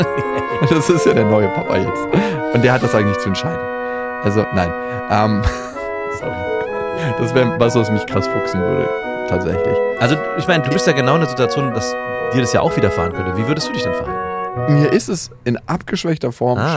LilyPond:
<<
  \new Staff \with { instrumentName = "trumpet" } { \time 4/4 \tempo 4 = 128 cis''2 f''2~ | f''4 fis''4 d''4 dis''4~ | dis''1~ | dis''16 e''4 fis''4 gis''4.~ gis''16~ |
gis''16 fis''4 e''4 fis''4.~ fis''16~ | fis''16 e''2 dis''4.~ dis''16~ | dis''16 cis''8. dis''2 e''4 | fis''8 e''8 dis''4 cis''4 dis''4 | }
  \new Staff \with { instrumentName = "horn" } { \time 4/4 gis'4 ais'4 c''4 ais'4~ | ais'2 b'2~ | b'1~ | b'16 gis'4 b'2~ b'8.~ |
b'8. a'8 g'4 c''4 fis'8.~ | fis'16 b'4 cis''4 b'4.~ b'16~ | b'16 cis''8. b'2. | ais'4 b'4 ais'4 b'4 | }
  \new Staff \with { instrumentName = "trombone" } { \time 4/4 f'2~ f'8 dis'8 d'8 dis'8 | f'8 d'8 dis'4 fis'2~ | fis'1~ | fis'16 e'4 dis'4 e'4.~ e'16~ |
e'16 dis'4 e'2 dis'8.~ | dis'16 b4 fis'2~ fis'8.~ | fis'2. gis'4 | cis'4 dis'8 e'8 fis'2 | }
  \new Staff \with { instrumentName = "tuba" } { \time 4/4 cis'8 c'8 ais4 a4 ais8 c'8 | d'8 ais8 dis'8 cis'8 b2~ | b1~ | b16 cis'4 b8 a8 gis8 fis8 e8.~ |
e16 b4 c'8 b8 a4 b8.~ | b16 gis4 ais4 b4.~ b16~ | b16 ais8. b4 ais4 gis4 | fis4 b4 fis4 b,4 | }
>>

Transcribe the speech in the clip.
das ist ja der neue Papa jetzt. Und der hat das eigentlich zu entscheiden. Also, nein. Ähm, Sorry. Das wäre was, was mich krass fuchsen würde, tatsächlich. Also, ich meine, du bist ja genau in der Situation, dass dir das ja auch widerfahren könnte. Wie würdest du dich denn verhalten? Mir ist es in abgeschwächter Form Ah.